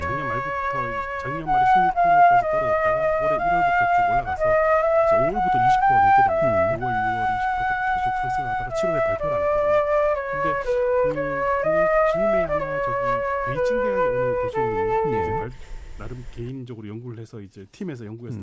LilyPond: \new Staff \with { instrumentName = "flute" } { \time 4/4 \tempo 4 = 124 cis''2. fis''4 | f''4 dis''2 f''4~ | f''8. fis''16 dis''4 e''4 fis''4 | g''4 e''4 fis''2~ |
fis''2 e''4 d''4~ | d''4 cis''4 b'4 cis''4 | dis''4 e''8. d''16 cis''2 | b'2 a'2 | }